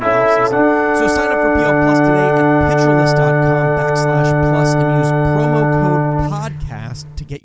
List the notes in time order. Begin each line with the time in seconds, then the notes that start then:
0.00 C#4 E4 A4 E5
0.50 D4 F#5
1.58 D3